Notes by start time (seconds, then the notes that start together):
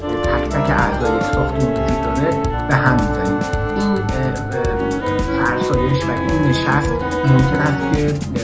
0.00 D3 D4 F4 D5
0.49 G3 A#4 E5
0.74 F5
0.89 G5
0.99 D3 A4 F5
1.50 A3 C#4 E5
2.50 D3 D4 F#5
4.47 A#3 F#4
4.55 F#4
4.76 C#4
4.99 B3 D#4 B4
5.25 C#4 E4
5.47 D#4 F#4
5.73 B3 D#4
5.98 E3 E4 G#5
6.24 F#3
6.49 G#3
6.74 E3
6.88 A#3
6.99 B3 D#4 F#5
7.49 F#3 C#4
7.74 A#4